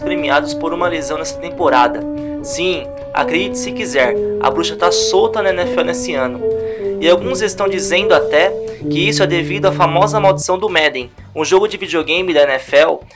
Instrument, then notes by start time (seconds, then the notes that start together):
tuba
0.00 D4
0.79 C#4
1.60 D4
2.41 C#4
3.20 B3
4.01 G#3
4.78 A3
5.61 B3
6.39 A3
6.78 G3
7.22 F#3
7.59 G3
7.99 A3
8.81 D3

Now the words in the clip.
premiados por uma lesão nessa temporada. Sim, acredite se quiser, a bruxa tá solta na NFL nesse ano. E alguns estão dizendo até que isso é devido à famosa maldição do Madden, um jogo de videogame da NFL